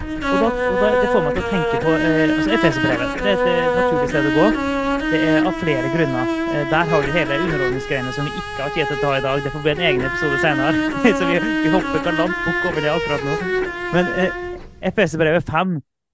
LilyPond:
\new Staff \with { instrumentName = "cello" } { \time 4/4 \tempo 4 = 132 dis'8 cis'8 b2 ais4 | dis'4. e'8 dis'8 cis'8 b4~ | b4 dis'4 cis'4 dis'4 | e'2. gis'8 dis'8 |
e'8 fis'8 gis'2.~ | gis'4. fis'8 f'4 dis'4 | cis'4 dis'4 cis'8 dis'8 f'4 | ais'4 gis'8 fis'8 f'2 | }